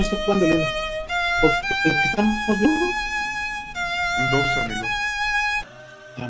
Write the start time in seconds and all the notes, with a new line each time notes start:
0.00 D#5
1.09 F5
1.62 G5
2.16 G#5
3.74 F5
4.69 F#5
4.82 G#5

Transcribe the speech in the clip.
estoy jugando el 1. Porque el que estamos viendo, Dos, amigo. la